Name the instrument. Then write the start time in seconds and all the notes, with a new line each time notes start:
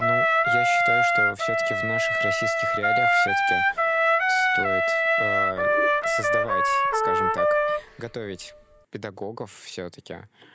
trumpet
0.00 E5
0.44 F5
1.39 E5
2.82 F5
3.27 G5
3.76 E5
4.19 F#5
4.64 E5
5.56 D5
6.02 E5
6.23 D5
6.48 C#5
6.92 A4
7.36 D5